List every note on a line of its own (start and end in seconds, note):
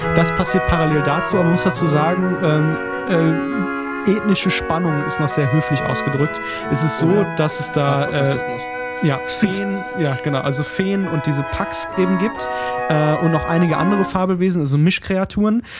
0.00 0.43 E3
0.00 0.43 G#4
0.00 0.89 B4
0.00 0.46 E5
0.44 0.88 B3
0.44 1.10 F#4
0.44 0.90 D#5
0.89 1.31 F#3
0.89 1.32 A#4
0.89 1.33 C#5
1.10 1.31 E4
1.31 1.76 B2
1.31 1.74 D#4
1.31 1.76 F#4
1.31 1.75 B4
1.74 2.19 F3
1.74 4.83 C#4
1.74 2.21 G#4
1.74 2.19 C#5
2.19 2.40 F#3
2.19 3.50 F#4
2.19 3.08 A#4
2.40 2.62 G#3
2.67 2.88 A#3
2.88 3.07 B3
3.07 4.40 C#4
3.07 4.41 G#4
3.50 4.38 F4
4.41 4.86 A#3
4.41 4.85 F#4
4.41 5.29 C#5
4.85 5.31 F#3
4.85 6.18 F#4
4.85 5.28 A#4
5.28 5.75 B3
5.28 6.61 B4
5.28 6.17 D#5
5.77 6.17 A3
6.17 6.61 G#3
6.17 7.51 E4
6.17 6.60 E5
6.60 7.03 A3
6.60 7.05 A4
6.60 7.04 F#5
7.03 7.47 E3
7.03 11.91 B4
7.03 7.49 G#5
7.49 11.00 B3
7.49 11.02 D#4
7.49 11.01 F#5
11.00 11.44 E4
11.00 12.34 E4
11.00 11.90 G#5
11.45 11.89 D#4
11.91 12.36 C#4
11.91 12.36 C#5
11.91 12.79 A#5
12.36 13.68 B3
12.36 13.68 F#4
12.36 13.68 D#5
12.79 13.01 G#5
13.01 13.12 A#5
13.12 13.22 B5
13.22 14.10 G#5
13.68 14.14 C#4
13.68 14.13 F4
13.68 13.88 C#5
13.88 14.10 B4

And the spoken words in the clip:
Das passiert parallel dazu, aber man muss dazu sagen, ähm, äh, ethnische Spannung ist noch sehr höflich ausgedrückt. Es ist so, oh ja. dass es da äh, ja, Feen, ja, genau, also Feen und diese Pax eben gibt äh, und noch einige andere Fabelwesen, also Mischkreaturen